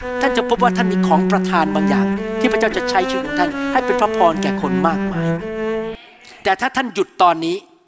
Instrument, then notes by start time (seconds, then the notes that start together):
cello
0.01 B3
0.56 F#3
1.63 G3
2.17 A3
2.73 B3
2.99 C4
3.25 D4
3.51 C#4
3.78 B3
4.03 A3
4.34 G3
4.61 F#3
4.90 G3
5.13 E3
5.40 A3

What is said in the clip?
ท่านจะพบว่าท่านมีของประทานบางอย่างที่พระเจ้าจะใช้ชีวิตของท่าน ให้เป็นพระพรแก่คนมากมายแต่ถ้าท่านหยุดตอนนี้